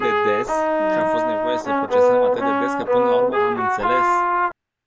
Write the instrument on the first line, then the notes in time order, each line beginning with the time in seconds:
trombone
0.00 G#4
0.47 D#4
1.64 C#4
1.89 B3
2.37 C#4
2.86 B3
3.32 G#4
3.56 F#4
3.82 F4